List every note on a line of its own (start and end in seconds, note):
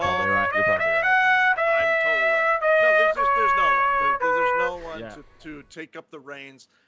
0.00 0.51 C#5
0.51 0.78 D#5
0.78 1.02 E5
1.02 1.55 F#5
1.56 2.61 E5
2.61 3.13 D#5
3.16 4.20 C#5
4.20 4.72 B4